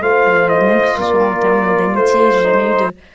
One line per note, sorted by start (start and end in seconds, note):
0.00 0.97 A3
0.00 2.43 F4
0.00 0.95 C5
0.00 0.49 F5
0.49 0.97 D#5
0.95 1.95 A#3
0.95 1.92 A#4
0.95 1.95 D5
1.94 2.90 A3
1.94 2.90 C5
2.43 2.90 D#4